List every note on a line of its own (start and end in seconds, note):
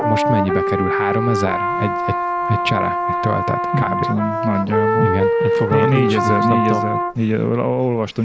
0.00 0.48 D4
0.48 1.47 G4
1.48 4.17 F4
4.17 4.66 E4
4.71 5.19 A4
5.19 5.68 A#4
5.70 5.92 A4
5.92 6.15 G4
6.15 7.14 F4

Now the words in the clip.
most mennyibe kerül? 3 ezer? Egy, egy egy csere, egy töltet, kb. Nem tudom, nagyjából. Igen. Fogalmam, 4000, 4000, 4000, olvastam